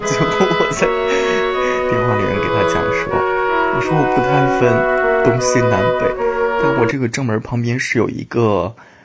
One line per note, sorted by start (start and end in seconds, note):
0.00 0.75 G#3
0.00 0.76 G#4
0.00 0.75 B4
0.00 1.53 E5
0.75 1.54 A#3
0.75 2.30 F#4
0.75 1.91 C#5
1.53 2.30 B3
1.53 2.29 D#5
1.93 3.09 B4
2.30 3.08 E3
2.30 3.07 G#4
2.30 3.86 C#5
3.08 6.54 F#4
3.08 3.47 F#4
3.08 3.86 A#4
3.48 3.83 E4
3.83 4.21 D#4
3.83 4.63 B4
3.83 4.62 F#5
4.23 4.60 C#4
4.60 4.98 B3
4.60 5.37 F#4
4.60 5.37 E5
5.01 5.36 A#3
5.36 6.13 B3
5.36 6.14 B4
5.36 6.14 D#5
6.14 6.91 A#3
6.14 6.91 A#4
6.14 6.91 C#5
6.58 6.91 E4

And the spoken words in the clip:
最后我在电话里面给他讲说，我说我不太分东西南北，但我这个正门旁边是有一个